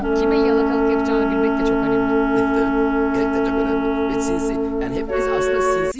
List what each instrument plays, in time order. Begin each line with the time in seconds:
0.00 bassoon A3, clarinet C#4, oboe A4, flute E5
5.08 clarinet F#4, flute C#5